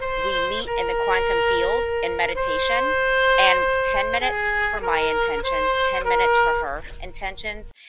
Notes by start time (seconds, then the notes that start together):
0.00 C5
0.66 A#4
2.35 C5
4.20 G#4
4.81 A#4
5.43 C5
6.04 A#4